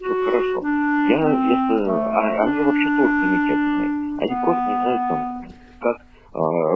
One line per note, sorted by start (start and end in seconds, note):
0.00 0.60 F#4
0.60 1.19 D4
1.19 1.80 C4
1.82 2.40 A3
2.40 4.22 D4
4.25 5.46 B3